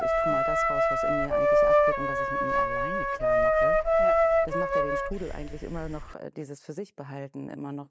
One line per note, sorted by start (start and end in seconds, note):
0.00 1.28 E5
1.29 1.91 D5
1.91 3.18 C#5
3.19 3.82 D#5
3.84 4.47 E5
4.49 5.13 C#5